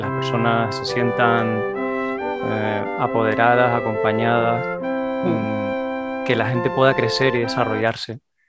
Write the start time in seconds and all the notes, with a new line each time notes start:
0.00 C3 E4 G4 C5
0.85 G3 B3 D5
1.74 C4 E5
2.18 B3 D4 G5
2.38 C4
2.61 D4
2.84 F5
3.04 C4 E5
3.49 G4 C5
3.69 B3
3.92 A3 A4
4.15 G3
4.34 F3 F5
4.79 C4 E4 G5
6.53 F3 F4 A5
6.72 G3
6.97 A3
7.21 A#3
7.39 C4 E4 G5
7.65 A#4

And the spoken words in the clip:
las personas se sientan eh, apoderadas, acompañadas, mm. Mm, que la gente pueda crecer y desarrollarse.